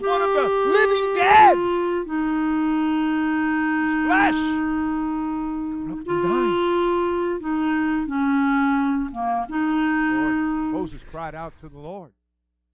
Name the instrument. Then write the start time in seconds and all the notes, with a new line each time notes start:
clarinet
0.00 G4
1.37 F4
2.05 D#4
6.05 F4
7.40 D#4
8.06 C#4
9.11 A#3
9.48 D#4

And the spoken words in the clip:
one of the living dead whose flesh corrupt and dying. And the Lord, Moses cried out to the Lord,